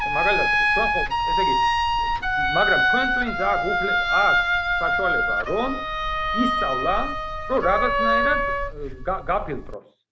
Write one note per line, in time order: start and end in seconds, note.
0.00 1.09 G#5
1.10 2.19 A#5
2.22 3.25 F#5
3.25 5.43 F5
5.45 7.60 D#5
7.60 8.69 C#5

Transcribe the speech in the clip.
მაგალითად, ჩვენ ხო, ესე იგი, მაგრამ ჩვენ ტვინს აქვს უფლე აქვს საშუალება, რომ ისწავლა, რომ რაღაცნაირად გაფილტროს.